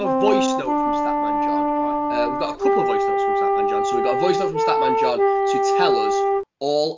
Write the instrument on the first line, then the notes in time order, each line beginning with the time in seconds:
saxophone
0.00 C4
0.62 D4
2.58 G4
4.51 A4
5.13 G4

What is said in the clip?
a voice note from Statman John. Right. Uh, we've got a couple of voice notes from Statman John. So we've got a voice note from Statman John to tell us all